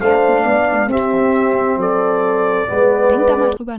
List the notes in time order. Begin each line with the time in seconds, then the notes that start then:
0.00 A3 D4 C5 F5
0.43 B3 D5
0.87 C4 G4 E5
1.76 F#3 A4 D5
2.67 G#3 B3 B4